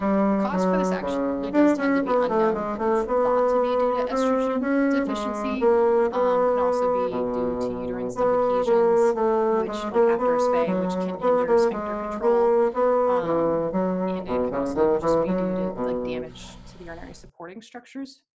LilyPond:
\new Staff \with { instrumentName = "bassoon" } { \time 4/4 \tempo 4 = 118 g4 fis4 cis4 d'8 cis'8 | b8 a8 gis8 a8 b2 | c'4 cis'4 gis4 ais4 | b2 b,2 |
b4 ais4 a4 gis8 ais8 | b4 fis4 b8 ais8 gis4 | ais4 b4 e4 fis4 | b,8 cis8 dis8 e8 fis4 b,4 | }